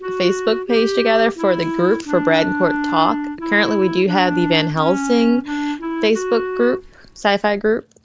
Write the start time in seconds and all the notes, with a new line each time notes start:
0.00 F#4
0.66 G4
1.35 E4
2.05 D4
3.38 E4
4.05 D4
4.74 C#4
5.44 D4
5.78 E4
6.11 F#4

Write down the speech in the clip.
Facebook page together for the group for Brad and Court Talk. Currently, we do have the Van Helsing Facebook group, sci-fi group,